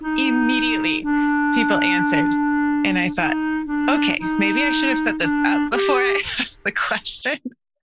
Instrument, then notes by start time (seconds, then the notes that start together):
clarinet
0.00 D#4
1.01 D4
3.16 D#4
3.65 D4
4.18 D#4
5.19 D4
5.71 G4